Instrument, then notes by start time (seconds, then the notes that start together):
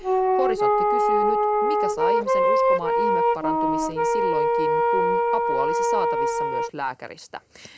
saxophone
0.00 F#4
0.56 G#4
1.95 A#4
2.25 C5
2.81 A#4
3.37 D#4
3.94 A#4